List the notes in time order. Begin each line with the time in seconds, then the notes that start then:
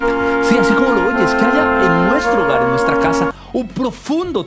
0.00 A#3 C#4 F4 A#4
1.11 A3 C4 C5
2.22 A#3 C#5
2.79 C#4